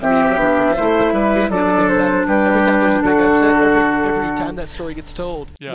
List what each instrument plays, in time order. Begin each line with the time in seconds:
0.00 clarinet C4, bassoon C4, oboe G4, flute E5
0.35 bassoon B3, clarinet D4
0.76 bassoon A3, clarinet E4, oboe C5
1.12 bassoon G3, oboe B4
1.48 bassoon F#3, clarinet D4, oboe A4, flute D5
1.88 flute C5
2.27 bassoon G3, oboe G4, flute B4
3.00 bassoon D3, oboe F#4, flute A4